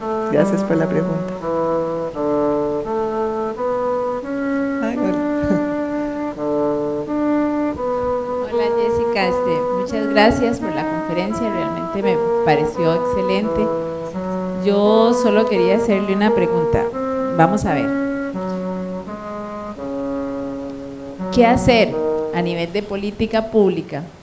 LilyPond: \new Staff \with { instrumentName = "bassoon" } { \time 4/4 \tempo 4 = 85 a8 g8 fis4 e4 d4 | a4 b4 cis'4 d'4~ | d'4 d4 d'4 b4 | ais4 b4 cis'4 dis'4 |
e'4 ais4 b4 e4 | fis4 b4 ais8 gis8 ais4 | c'4 cis'4 fis4 gis4 | cis2 fis4 dis4 | }